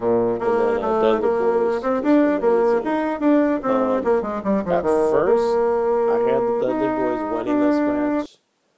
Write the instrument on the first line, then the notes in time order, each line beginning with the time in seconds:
bassoon
0.00 A#2
0.39 A#3
0.81 A3
1.21 A#3
1.82 C4
2.02 D4
2.40 A#3
2.84 D#4
3.20 D4
3.62 C4
4.04 A#3
4.22 G#3
4.43 G3
4.64 F3
4.82 D#3
5.25 A#3
6.66 D#4
7.45 D4